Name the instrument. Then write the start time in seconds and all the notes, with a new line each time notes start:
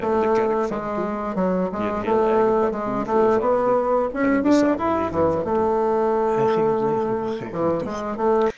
bassoon
0.00 A3
0.70 G#3
1.35 F#3
1.72 G#3
2.05 A3
2.71 G#3
3.06 A3
3.40 B3
4.13 C#4
4.43 D4
4.77 E4
5.11 E3
5.44 A3
7.52 E3
7.84 G#3
8.16 A3